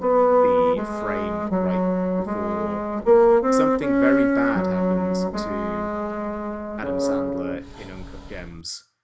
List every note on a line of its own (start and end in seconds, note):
0.00 0.75 B3
0.75 1.49 G#3
1.49 2.25 F#3
2.25 3.01 G#3
3.05 3.41 A#3
3.41 3.79 C4
3.80 4.55 C#4
4.55 5.31 F#3
5.32 6.81 G#3
6.81 7.57 C#3